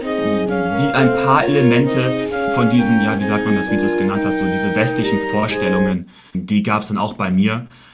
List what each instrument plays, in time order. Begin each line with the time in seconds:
0.00 tuba C4, viola D#4, horn G#4, clarinet D#5
0.47 tuba C#4, viola C#4, clarinet F5
0.71 horn A#4
0.93 tuba A3, viola C4, horn C5
1.38 tuba A#3, viola F4, horn A#4, clarinet C#5
1.83 tuba C4, viola D#4, clarinet D#5
2.05 horn G#4
2.30 viola C#4, tuba C#4, clarinet F5
2.75 tuba A#3, horn A#4, clarinet G5
3.19 tuba C4, viola D#4, horn G#4, clarinet G#5
3.66 tuba D4, viola F4, horn A#4
4.11 tuba D#4, viola D#4, clarinet G5
5.01 tuba G3, clarinet A#5
5.48 tuba G#3, horn C5, clarinet G#5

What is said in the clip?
die, ein paar Elemente von diesen, ja, wie sagt man das, wie du es genannt hast, so diese westlichen Vorstellungen, die gab es dann auch bei mir.